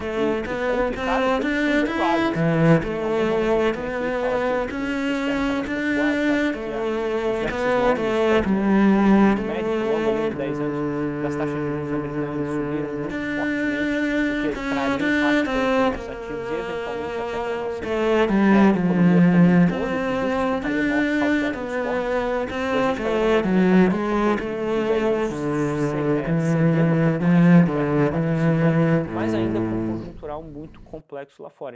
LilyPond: \new Staff \with { instrumentName = "cello" } { \time 4/4 \tempo 4 = 64 a8 b8 c'8 d'8 e'8 e8 a4 | b4 cis'4 d'4 a4 | b8 a8 g4 a4 d4~ | d2 d'4. cis'8 |
d'8 c'8 ais2 a8 g8 | f4 c'4 d'4 b4 | c'8 a8 fis8 gis8 a4 d4 | e4 f8 d8 e4 a,4 | }